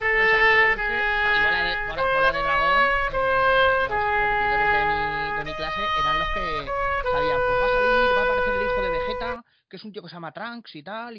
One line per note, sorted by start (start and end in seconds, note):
0.00 0.76 A4
0.76 1.93 G#4
1.97 2.32 C5
2.32 3.10 C#5
3.12 3.89 C5
3.89 5.45 G#4
5.45 6.62 D#5
6.66 7.04 C#5
7.04 9.36 B4